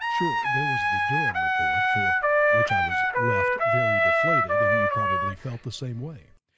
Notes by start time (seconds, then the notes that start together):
0.00 A#5
0.44 G#5
1.34 F#5
2.22 D5
2.68 G5
2.90 F#5
3.14 B4
3.59 E5
4.48 D5
4.90 C#5